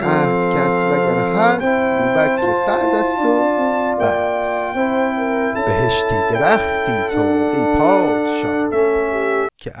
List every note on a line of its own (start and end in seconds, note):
0.00 1.58 F3
0.00 1.62 C4
0.00 1.59 A4
0.00 1.59 F5
1.59 2.39 C4
1.59 2.40 E4
1.59 3.17 C5
1.59 2.37 G5
2.37 4.76 F4
2.37 2.78 F4
2.37 3.95 A5
2.78 3.17 E4
3.17 3.57 D4
3.17 4.74 D5
3.57 3.96 C4
3.97 4.74 A#3
3.97 5.55 G5
4.74 5.53 C4
4.74 7.13 E4
4.74 5.13 C5
5.17 5.53 A#4
5.53 7.11 C#4
5.53 9.09 A4
5.53 6.34 A5
6.34 7.09 G5
7.09 8.69 D4
7.09 8.71 D4
7.09 8.66 F#5
8.71 9.49 A3
8.71 9.49 C#4
8.71 9.49 E5
9.10 9.49 G4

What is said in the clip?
عهد کس وگر هست بوبکر سعد است و بس. بهشتی درختی تو ای پادشاه که